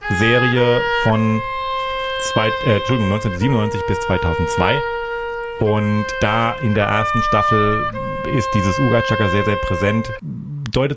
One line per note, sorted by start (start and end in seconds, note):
0.01 0.55 G#4
0.55 1.12 A#4
1.13 3.40 C5
3.40 5.64 A#4
5.64 6.78 C5
6.79 7.92 D5
7.93 10.19 C5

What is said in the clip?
Serie von zwei, äh, Entschuldigung, 1997 bis 2002. Und da in der ersten Staffel ist dieses Uga Chaka sehr, sehr präsent, deutet